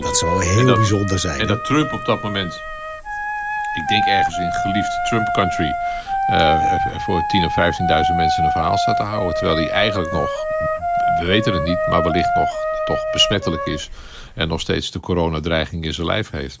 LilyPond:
\new Staff \with { instrumentName = "flute" } { \time 4/4 \tempo 4 = 139 b'4 cis''4 dis''2~ | dis''2. gis''4~ | gis''4 g''4 f''2~ | f''2 g''2 |
gis''2 fis''2 | f''4 dis''2 cis''4 | dis''4 f''4 cis''4 dis''4 | f''4 dis''2 cis''4 | }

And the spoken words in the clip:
Dat zou heel bijzonder zijn. En dat Trump op dat moment, ik denk ergens in geliefde Trump country, uh, voor 10.000 of 15.000 mensen een verhaal staat te houden. Terwijl hij eigenlijk nog, we weten het niet, maar wellicht nog toch besmettelijk is. En nog steeds de coronadreiging in zijn lijf heeft.